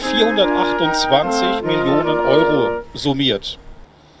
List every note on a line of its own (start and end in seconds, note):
0.00 0.40 C4
0.00 0.40 D#4
0.00 0.40 G#4
0.00 0.82 G#5
0.40 0.81 D4
0.40 0.81 F4
0.40 1.20 A#4
0.81 1.20 D#4
0.81 1.23 D#4
0.81 1.21 G5
1.20 1.63 A3
1.20 1.59 C4
1.20 1.61 C5
1.20 1.62 F5
1.59 2.03 F3
1.59 2.80 F4
1.59 1.84 A#4
1.59 2.03 D#5
1.86 2.04 A4
2.03 2.84 A#3
2.03 2.85 A#4
2.03 2.83 D5